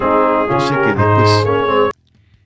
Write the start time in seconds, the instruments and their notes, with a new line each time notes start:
0.00 tuba G#3, trombone C4, horn D#4, trumpet G#4
0.47 tuba C#3, trombone C#4, horn F4
0.70 horn G4, trumpet A#4
0.95 tuba G#2, trombone D#4, horn G#4, trumpet C5
1.44 tuba A#3, trombone C#4, trumpet C#5
1.66 tuba G#3, trombone C4